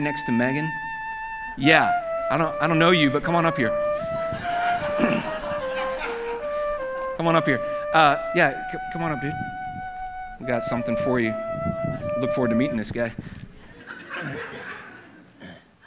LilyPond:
\new Staff \with { instrumentName = "flute" } { \time 4/4 \tempo 4 = 150 a''1 | f''4 e''4 d''2 | cis''4 d''4 e''4 f''4 | d''4 dis''8 d''8 c''4 ais'4 |
d''4 c''4 d''2 | e''4 fis''2.~ | fis''2 e''4 d''4 | e''2 d''2 | }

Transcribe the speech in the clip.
next to Megan. Yeah, I don't, I don't know you, but come on up here. come on up here. Uh, yeah, c- come on up, dude. We got something for you. Look forward to meeting this guy.